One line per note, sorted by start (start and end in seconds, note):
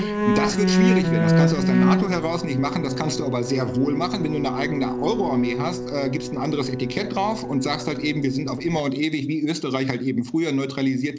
0.00 0.52 G#3
0.52 1.02 F#3
1.02 1.54 E3
1.56 2.05 F#3
2.05 8.77 B2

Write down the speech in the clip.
Das wird schwierig werden. Das kannst du aus der NATO heraus nicht machen. Das kannst du aber sehr wohl machen. Wenn du eine eigene Euro-Armee hast, äh, gibst ein anderes Etikett drauf und sagst halt eben, wir sind auf immer und ewig wie Österreich halt eben früher neutralisiert.